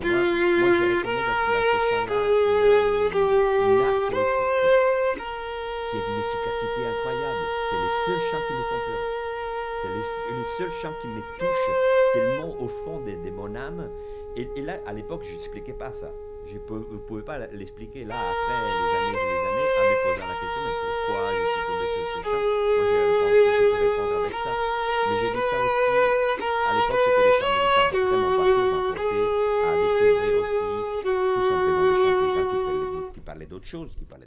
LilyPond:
\new Staff \with { instrumentName = "violin" } { \time 4/4 \tempo 4 = 58 f'4 ais'4 gis'4 g'4 | c''4 ais'2.~ | ais'2. c''4 | gis'1~ |
gis'4. ais'4 c''4 ais'8~ | ais'4. gis'2 ais'8~ | ais'8 b'4 ais'8 b'8 cis''8 fis'4 | gis'2 fis'2 | }